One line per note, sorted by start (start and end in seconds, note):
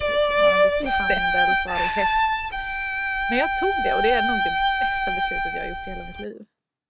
0.00 0.83 D5
0.85 1.67 G5
1.67 2.50 A5
2.51 6.24 G5